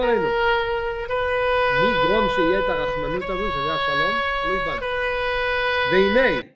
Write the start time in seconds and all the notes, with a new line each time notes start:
0.01 A#4
1.09 B4
3.20 C#5
4.81 B4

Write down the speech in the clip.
עלינו. מי יגרום שיהיה את הרחמנות הזו, שזה השלום? תלוי בנו. והנה,